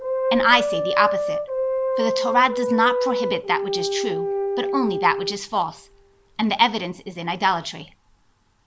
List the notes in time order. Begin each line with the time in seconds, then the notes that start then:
0.00 C5
0.49 D5
1.48 C5
2.45 B4
3.43 G4